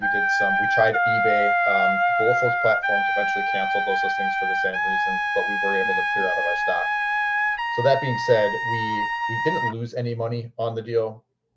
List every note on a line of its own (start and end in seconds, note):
0.00 0.92 G5
0.92 2.82 F5
2.82 4.72 G5
4.72 7.57 G#5
7.57 9.71 A#5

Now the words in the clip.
We did some, we tried eBay. Um, both those platforms eventually canceled those listings for the same reasons, but we were able mm-hmm. to clear out of our stock. So that being said, we we didn't lose any money on the deal